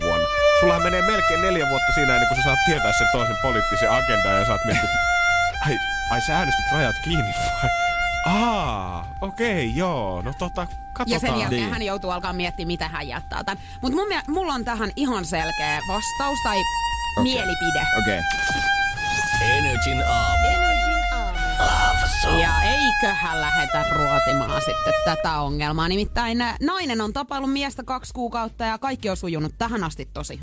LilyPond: \new Staff \with { instrumentName = "violin" } { \time 4/4 \tempo 4 = 76 d''4 e''4 f''4 g''8 f''8 | e''2 f''4 g''4~ | g''4 f''2 g''4~ | g''1~ |
g''2.~ g''8 gis''8 | ais''2 fis''4 g''4 | gis''4 f''2 fis''4 | gis''4. fis''8 e''4 dis''4 | }